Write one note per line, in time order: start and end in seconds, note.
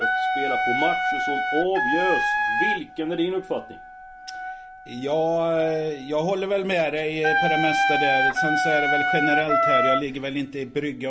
0.00 1.67 F#5
1.74 2.80 G#5
2.80 7.22 F#5
7.22 8.34 G5
8.34 9.45 F#5
9.48 10.03 E5